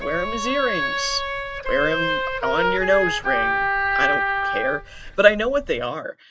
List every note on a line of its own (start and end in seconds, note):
0.00 1.63 C#5
1.64 2.41 C5
2.41 2.80 A#4
2.80 3.20 G#4
3.24 4.86 G4